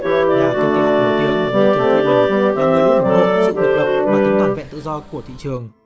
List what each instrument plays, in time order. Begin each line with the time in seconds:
0.00 bassoon E3, horn E4, clarinet G4 C#5
0.27 clarinet D5
0.50 bassoon D3, horn A3, clarinet F#4
1.51 bassoon G3, horn B3, clarinet G4
1.77 bassoon A3, horn C4
2.03 bassoon B3, horn D4
2.28 bassoon G3, horn B3
2.54 horn C4, bassoon C4, clarinet E5
3.01 bassoon F#3, clarinet A4 D5
3.30 horn A3
3.52 bassoon D3, horn D4, clarinet G4 C5
3.82 clarinet F#4
4.03 bassoon G3, clarinet G4 B4